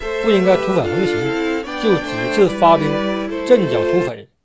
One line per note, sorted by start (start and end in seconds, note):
0.00 0.82 A3
0.00 0.42 A4
0.00 0.41 C5
0.00 0.82 E5
0.41 0.82 G4
0.41 0.82 B4
0.82 1.23 D4
0.82 1.21 F4
0.82 1.63 A4
0.82 1.65 F5
1.21 1.62 E4
1.28 1.65 C4
1.63 2.02 B3
1.63 2.47 D4
1.63 2.04 D5
1.63 2.46 G5
2.02 2.43 A3
2.02 2.46 C5
2.46 3.29 G3
2.46 3.69 E4
2.46 3.28 B4
2.46 3.28 D5
3.29 4.08 A3
3.29 4.08 A4
3.29 4.08 C5
3.69 4.08 F4